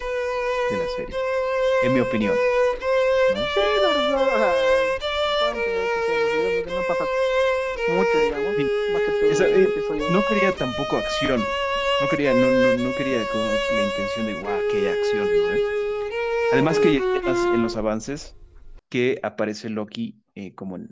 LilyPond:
\new Staff \with { instrumentName = "violin" } { \time 4/4 \tempo 4 = 108 b'2 c''2 | b'4 c''4 d''4. c''8~ | c''4 d''4 ais'2 | c''2 ais'4 gis'4~ |
gis'2 cis''4 dis''4~ | dis''8 cis''4. c''4 cis''4~ | cis''2 gis'2~ | gis'4 ais'4 gis'8 fis'8 f'4 | }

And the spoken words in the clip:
de la serie, en mi opinión, ¿no? Sí, la verdad, o sea, puedo entender que sea aburrido porque no pasa mucho, digamos, Sí. más que todo este eh, episodio. No quería tampoco acción, no quería, no, no, no quería como la intención de, guau, que haya acción, ¿no? ¿Eh? Además que hay escenas en los avances que aparece Loki eh, como,